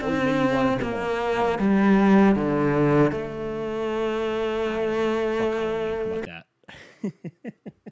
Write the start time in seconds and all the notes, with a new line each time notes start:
0.00 C4
0.82 A#3
1.58 G3
2.35 D3
3.11 A3